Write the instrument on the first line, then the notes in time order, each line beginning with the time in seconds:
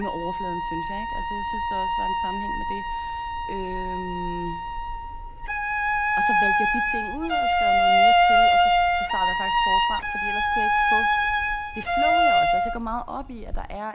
violin
0.00 A#5
5.47 G#5
7.29 F5
9.09 A#5
10.02 G#5
11.86 F5